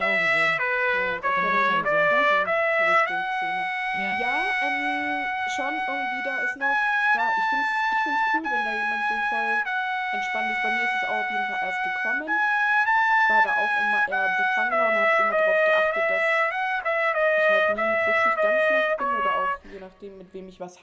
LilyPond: \new Staff \with { instrumentName = "trumpet" } { \time 4/4 \tempo 4 = 98 e''4 b'4 cis''4 d''4 | e''4 fis''2.~ | fis''2~ fis''8. gis''4 a''16~ | a''4.~ a''16 gis''2 fis''16~ |
fis''1 | gis''4 a''4 gis''4 fis''4 | e''4 dis''4 e''4 fis''8 e''8 | dis''4 e''4 dis''4 cis''4 | }